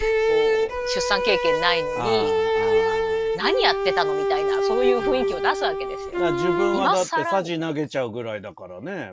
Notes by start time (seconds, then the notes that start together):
0.00 A4
0.69 B4
2.03 A4
3.40 G4
6.12 F4